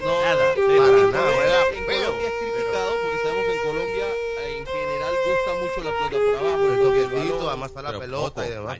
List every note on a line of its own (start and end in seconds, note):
0.00 0.56 C5
0.56 1.14 G4
1.14 1.72 C5
1.74 4.65 A#4
4.65 5.82 C5
5.82 6.11 A#4
6.12 6.39 G#4
6.39 7.55 G4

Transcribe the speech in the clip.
No, Nada, no. Para en nada, Colombia, juega en feo. Colombia es criticado porque sabemos que en Colombia eh, en general gusta mucho la pelota por abajo, el, el toque del toquecito, balón. amasa la Pero pelota poco, y demás.